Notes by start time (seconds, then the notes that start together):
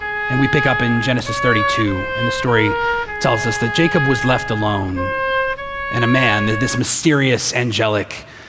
0.00 G#4
1.25 C#5
1.85 C5
2.46 A#4
3.06 G#4
4.95 C5
5.57 C#5